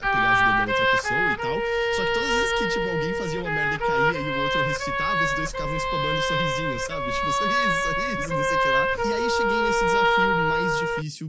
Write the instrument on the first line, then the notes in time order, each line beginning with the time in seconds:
oboe
0.02 G4
0.67 C5
1.03 G#4
1.38 A#4
3.44 G#4
3.80 A#4
4.13 C5
4.79 C#5
5.53 C5
6.89 C#5
8.29 C5
8.97 A#4